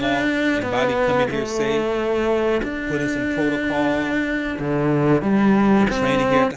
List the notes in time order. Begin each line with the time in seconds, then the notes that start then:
0.00 D4
0.62 B3
1.30 A3
2.62 D4
4.59 D3
5.21 G3
5.90 C4